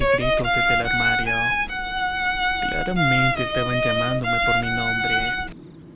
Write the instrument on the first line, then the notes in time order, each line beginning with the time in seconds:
violin
0.00 C#5
0.20 D#5
0.44 F5
0.83 F#5
1.25 G#5
1.68 F#5
2.95 F5
3.35 D#5
4.23 F5
4.63 F#5